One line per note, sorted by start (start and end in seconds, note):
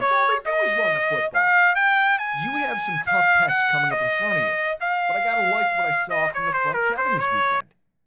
0.00 0.43 C#5
0.45 1.32 D#5
1.33 1.75 F5
1.75 2.18 G5
2.18 3.05 G#5
3.06 3.48 F5
3.48 3.91 F#5
3.91 4.77 D#5
4.80 6.09 F5
6.09 6.31 D#5
6.34 6.53 C#5
6.53 6.73 C5
6.73 6.95 A#4
6.97 7.18 C5
7.18 7.60 C#5